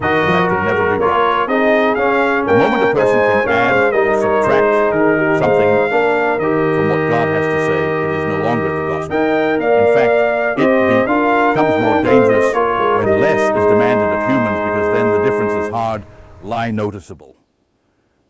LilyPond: <<
  \new Staff \with { instrumentName = "trumpet" } { \time 4/4 \tempo 4 = 122 dis''4 ais'4 cis''4 dis''4 | f''4 g''4 gis''4 f''4 | dis''8 cis''8 c''4 ais'4 f''4~ | f''4 dis''2.~ |
dis''2~ dis''8 g''4 f''8~ | f''4. dis''4 f''4 g''8~ | g''8 f''8 dis''8 cis''4 dis''4 c''8~ | c''1 | }
  \new Staff \with { instrumentName = "horn" } { \time 4/4 ais'2. gis'4~ | gis'4 ais'4 c''4 cis''8 c''8 | ais'4. gis'4 g'8 c''4 | ais'1~ |
ais'2~ ais'8 dis''4 d''8~ | d''4. c''4 ais'4.~ | ais'8 c''4 ais'2 gis'8~ | gis'1 | }
  \new Staff \with { instrumentName = "trombone" } { \time 4/4 fis'2 f'4 dis'4 | cis'2 dis'4 cis'4 | dis'1 | d'4 g'2.~ |
g'2~ g'8 ais'4.~ | ais'4. g'4 f'4 dis'8 | d'8 c'4 f'4 dis'4.~ | dis'1 | }
  \new Staff \with { instrumentName = "tuba" } { \time 4/4 dis8 f8 fis8 gis8 ais4 c'4 | cis'4 ais4 gis4 ais8 gis8 | g4 gis4 dis4 gis4 | ais4 dis2.~ |
dis2~ dis8 dis'4 ais8~ | ais4. c'4 d'4 dis'8~ | dis'8 a4 ais8 gis8 g4 gis8~ | gis1 | }
>>